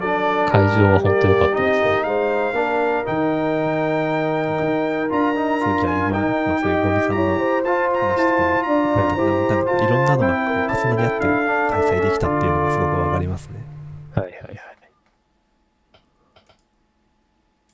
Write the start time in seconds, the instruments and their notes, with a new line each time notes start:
0.00 tuba F#3, trombone D4, horn A4, trumpet D5
0.50 tuba G3, horn G4, trumpet A#4
1.02 trombone A#3, trumpet D5
1.51 tuba C4, trombone D#4, trumpet D#5
1.82 tuba A#3
2.03 tuba G#3, horn C5, trumpet F5
2.52 tuba A#3, trombone D4, horn A#4
3.05 tuba D#3, trombone D#4, trumpet G5
4.59 tuba D#4
5.09 tuba D4, trombone F4, trumpet A#5
5.35 trombone D#4
5.60 trombone F4
5.86 trumpet G#5
6.11 tuba D#4, trombone D#4, trumpet G5
6.61 trombone G4, horn D#5
7.11 tuba E4, horn C#5, trumpet A#5
7.39 horn C5
7.64 tuba F4, trombone F4, trumpet A5
7.93 trumpet A#5
8.16 tuba E4, trumpet A5
8.63 tuba D4, horn D5, trumpet A#5
9.15 tuba E4, trombone G4, horn C5
9.65 trombone F4, tuba F4, trumpet A5
10.19 tuba C4, trombone E4, trumpet G5
10.46 horn A#4
10.68 tuba C#4, horn A4, trumpet A5
10.96 trumpet G5
11.20 tuba D4, trumpet F5
11.45 trombone D4
11.70 tuba A3, trumpet E5
11.97 trombone C#4
12.23 tuba D3, trombone F4, trumpet D5